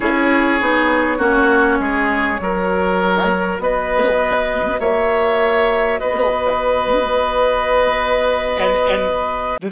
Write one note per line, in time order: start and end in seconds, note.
0.00 0.60 C#4
0.00 0.59 E4
0.00 1.18 G#4
0.00 3.59 C#5
0.59 1.18 B3
0.59 1.19 D#4
1.18 1.78 A#3
1.18 2.38 C#4
1.18 1.78 F#4
1.79 2.39 G#3
1.79 2.40 G#4
2.38 3.59 F#3
2.38 9.58 F#4
2.38 3.62 A#4
3.59 4.79 B3
3.59 4.79 B4
3.59 4.79 D#5
4.79 5.99 A#3
4.79 6.00 C#5
4.79 5.99 E5
5.99 9.58 B3
5.99 9.58 B4
5.99 9.58 D#5